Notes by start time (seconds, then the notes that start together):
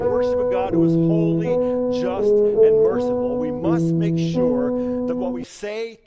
0.00 B3
0.71 E3
1.44 B3
2.16 G#3
2.54 A3
2.90 B3
3.62 E3
4.34 B3